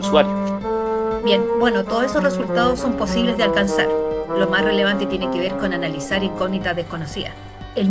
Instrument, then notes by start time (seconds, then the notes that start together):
bassoon
0.00 G3
0.61 A3
1.21 A#3
1.86 G#3
2.16 F#3
2.46 F3
2.75 C#3
3.06 F#3
3.38 E3
3.66 D#3
4.26 E3
4.57 D#3
4.88 C#3
5.19 C3
5.45 C#3
6.09 G#2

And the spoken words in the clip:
usuario. Bien, bueno, todos esos resultados son posibles de alcanzar. Lo más relevante tiene que ver con analizar incógnitas desconocidas. El